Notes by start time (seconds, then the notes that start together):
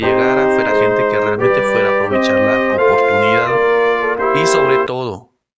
0.01 C4 D#4 G4 C5
0.67 G#3 C5
1.38 G3 G4 B4 D5
2.09 C4 C5 D#5
2.77 A3 F4 F5
3.46 A#3 A#4 D5
4.00 A4
4.18 E4 G4 C5